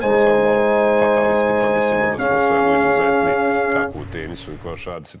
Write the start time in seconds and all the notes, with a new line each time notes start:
0.00 G#3 D#4 C5 G#5
2.18 C#4 G#4 F5